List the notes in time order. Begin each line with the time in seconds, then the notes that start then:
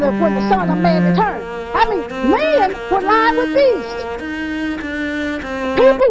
0.00 G3
0.61 F3
1.22 A#3
2.10 C4
2.40 D4
2.72 A#3
3.01 D#4
3.59 A#3
4.19 D#4
4.81 D4
5.42 C4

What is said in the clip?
the, when the Son of Man returns. I mean, men were lying with beasts. People